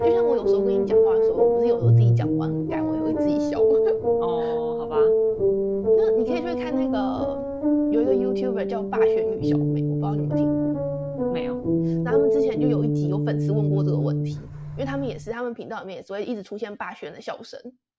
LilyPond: \new Staff \with { instrumentName = "tuba" } { \time 4/4 \tempo 4 = 134 ais4 g4 a4 ais4 | ais,4 dis4 dis'4 d'4 | a4 ais2 a4 | g4 a4 b4 c'4 |
cis'4 d'4 g2 | a4 d2 d'4 | cis'4 b4 e4 a4 | d1 | }